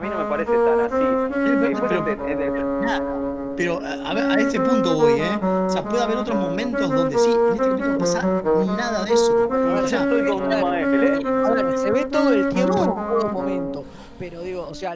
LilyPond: \new Staff \with { instrumentName = "bassoon" } { \time 4/4 \tempo 4 = 139 gis4 ais4 c'4 cis'4 | gis4 cis2.~ | cis4. cis'4 c'4 ais8 | gis8 fis4 gis4 cis4 cis'8 |
c'8 ais4 c'8 cis'8 f8 fis8 dis8 | gis4 ais4 c'4 cis'4 | cis4 cis'4 c'2 | cis'4 fis4 gis4 cis4 | }